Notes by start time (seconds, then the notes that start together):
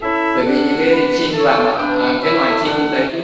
0.00 C#4 E4 A4 E5
0.44 D4 F#5
0.85 B3 B4
1.31 A3 A4 C#5 A5
1.77 B3 D4 B4 G5
2.02 F#5
2.20 C#4 E4 E5
2.44 A4
2.66 D4 F#5
2.91 C#4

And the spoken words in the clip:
Bởi vì những cái chim vàng à, cái loài chim đấy